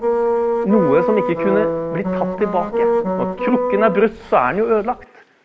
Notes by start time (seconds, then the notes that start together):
0.00 A#3
0.67 B3
1.34 E3
2.03 F#3
2.37 G#3
2.71 A#3
3.03 F#3
3.36 B3